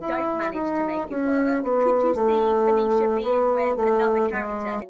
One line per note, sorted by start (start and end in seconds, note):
0.00 0.53 E4
0.53 1.07 D#4
1.10 1.63 C#4
1.63 2.14 B3
2.14 3.21 A3
3.22 3.76 B3
3.76 4.30 A3
4.31 4.82 G#3